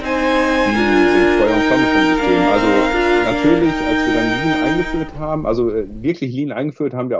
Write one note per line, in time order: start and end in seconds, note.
0.00 0.72 C4
0.00 0.73 D#4
0.00 0.74 C5
0.00 1.47 G#5
0.74 1.47 D4
0.74 1.46 F4
0.74 5.08 A#4
1.46 2.18 D#4
1.46 2.19 D#4
1.46 2.16 G5
2.16 2.55 A#3
2.16 2.56 D4
2.16 3.61 F5
2.55 2.91 C4
2.55 2.92 D#4
2.92 3.26 D4
2.92 3.28 F4
3.26 3.62 A#3
3.26 3.64 D4
3.64 5.09 D#4
3.64 5.08 G5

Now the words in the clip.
die sind Feuer und Flamme vom System. Also natürlich, als wir dann Lean eingeführt haben, also äh, wirklich Lean eingeführt haben wir